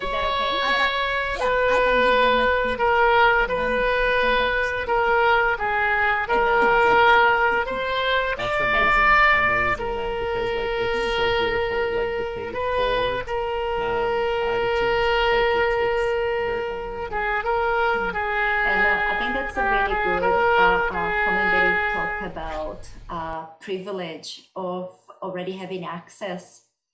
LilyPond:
\new Staff \with { instrumentName = "oboe" } { \time 4/4 \tempo 4 = 86 cis''2 b'2 | ais'4 b'2 ais'4 | gis'4 ais'2 c''4 | d''2 ais'2~ |
ais'2 b'4 ais'4~ | ais'1~ | ais'8 gis'8 ais'4 gis'2 | g'8 gis'8 ais'4 gis'2 | }